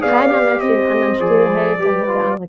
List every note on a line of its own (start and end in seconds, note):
0.00 0.61 B3
0.00 0.27 G#4
0.00 0.59 D5
0.00 0.60 F5
0.27 1.16 G4
0.59 1.19 C4
0.59 1.77 C5
0.59 1.19 D#5
1.19 1.78 F3
1.19 1.78 G#4
1.19 2.37 D5
1.78 2.37 G3
1.78 2.08 G4
1.78 2.37 B4
2.08 2.37 F4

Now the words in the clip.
keiner mehr für den anderen stillhält, damit der andere